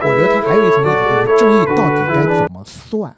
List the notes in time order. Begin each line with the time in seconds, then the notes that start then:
0.00 G#3 E4 B4 E5
0.41 A3 A4 C#5
0.84 F#3 F#4 D5
1.04 G#3
1.25 A3 E4 C#5
1.66 D3 F#4 B4
2.07 E3 E4 G#4
2.28 D4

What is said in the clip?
我觉得它还有一层意思，就是正义到底该怎么算？